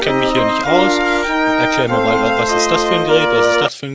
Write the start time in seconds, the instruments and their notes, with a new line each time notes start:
0.00 bassoon C4, saxophone D#4, trumpet G4, violin D#5
0.35 trumpet C5
0.62 bassoon D4, saxophone F4, trumpet A#4, violin F5
1.23 saxophone D#4, bassoon D#4, violin G5
1.85 bassoon A3, saxophone C4, trumpet C5, violin F5
2.45 saxophone F4, violin D#5
3.06 bassoon A#3, trumpet A#4, violin D5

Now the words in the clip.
kenne mich hier nicht aus, erklär mir mal, wa- was ist das für ein Gerät, was ist das für ein